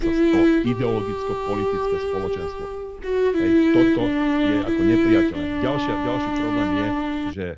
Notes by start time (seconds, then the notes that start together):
0.02 E4
0.65 G4
3.03 F#4
3.34 E4
3.99 D4
4.66 E4
5.33 D4